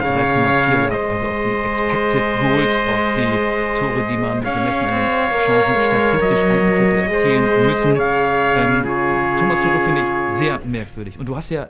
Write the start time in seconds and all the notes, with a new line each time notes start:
0.00 C#3 G#4 C#5 F5
0.89 G#3 C5 D#5
4.44 C#4 C#5 F5
4.90 C4
5.31 A#3 A#4
5.74 G#3
6.21 F#3 D#5
7.07 G#3 G#4 C5
7.94 C#3 C#5 F5
8.83 F4 G#4 C#5